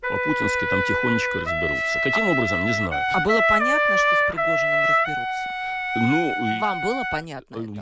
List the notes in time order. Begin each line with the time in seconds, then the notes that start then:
0.03 B4
1.45 E5
2.90 F#5
3.28 E5
3.59 D5
4.36 E5
5.05 F#5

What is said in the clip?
по-путински там тихонечко разберутся. Каким а, образом, не знаю. А было понятно, что с Пригожиным разберутся? Ну, Вам было понятно э, это?